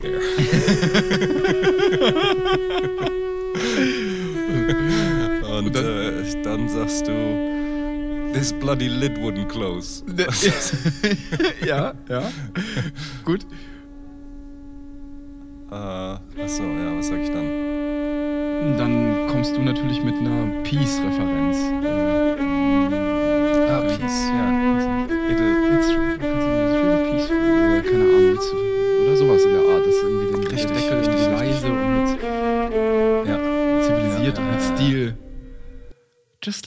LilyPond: \new Staff \with { instrumentName = "viola" } { \time 4/4 \tempo 4 = 55 fis'1 | e'4 d'2.~ | d'4 cis'2.~ | cis'2. d'4~ |
d'2. cis'4 | d'8 cis'8 d'4 b4 e'4 | d'4 e'8 fis'8 g'2 | d'4 c'8 ais8 a8 d'4 c'8 | }